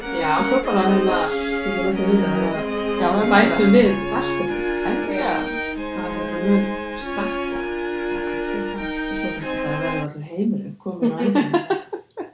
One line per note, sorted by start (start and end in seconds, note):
0.00 0.64 A#3
0.00 0.64 C#4
0.00 0.63 A#4
0.00 0.64 F#5
0.63 1.27 C4
0.63 1.28 D#4
0.63 1.90 G#4
0.63 1.28 D#5
1.27 1.91 C#4
1.27 2.55 C#4
1.27 1.93 F5
1.91 2.52 F#3
1.91 2.54 A#4
1.91 3.19 D#5
2.52 3.15 G#3
2.52 3.19 C4
2.52 3.82 G#4
3.19 4.47 C#3
3.19 3.84 C#4
3.19 3.83 F5
3.84 5.10 F4
3.84 4.47 C#5
3.84 5.12 G#5
4.47 5.11 D4
4.47 5.76 A#4
5.10 7.02 D#4
5.10 5.76 D#4
5.10 5.76 G5
5.76 7.00 G#3
5.76 7.04 C5
5.76 8.76 G#5
7.00 7.64 C#4
7.00 8.78 F4
7.00 7.50 C#5
7.50 9.41 A#4
7.64 8.76 D4
8.76 9.40 D#4
8.76 10.06 D#4
8.76 9.40 G5
9.41 10.06 C4
9.41 10.05 C5
9.41 10.05 G#5